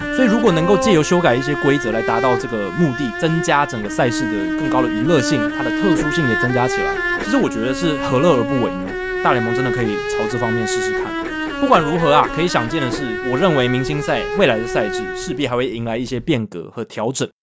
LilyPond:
\new Staff \with { instrumentName = "cello" } { \time 4/4 \tempo 4 = 125 d'4 c'4 f'2 | g'4 f'2. | dis'2~ dis'8 d'4 dis'8~ | dis'8 f'4 g'4 f'8 dis'8 cis'8~ |
cis'2~ cis'8 fis'4.~ | fis'8 gis'4 fis'4. e'8 dis'8 | cis'8 ais8 b8 cis'8 dis'8 e'8 fis'4~ | fis'4 gis'4 fis'2 | }